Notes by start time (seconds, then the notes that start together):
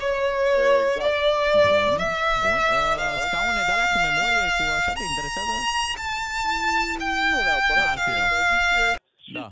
0.00 C#5
1.00 D5
1.98 E5
2.97 F5
4.95 A#5
5.97 A5
6.99 G5
7.96 F5